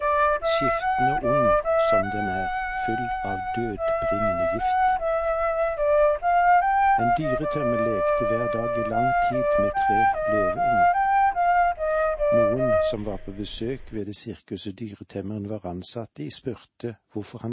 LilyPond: \new Staff \with { instrumentName = "flute" } { \time 4/4 \tempo 4 = 148 d''4 e''4 fis''4 d''4 | e''4 fis''2.~ | fis''4~ fis''16 e''2 fis''8.~ | fis''16 e''2 d''4 f''8.~ |
f''16 g''4 f''8 dis''8 d''4.~ d''16~ | d''2 f''4 d''4 | g''4 dis''4 f''4 g''4 | f''4 dis''4 d''4 dis''4 | }